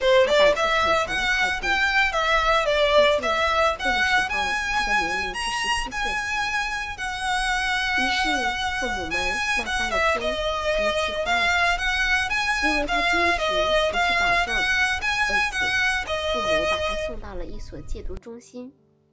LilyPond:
\new Staff \with { instrumentName = "violin" } { \time 4/4 \tempo 4 = 112 c''8 d''8 e''4 fis''4 g''4 | e''4 d''4 e''4 fis''4 | gis''2 ais''4 gis''4~ | gis''4 fis''2.~ |
fis''4 gis''4 fis''8 e''8 dis''4~ | dis''4 f''4 fis''4 gis''4 | f''4 dis''4 f''4 fis''4 | gis''4 fis''4 dis''2 | }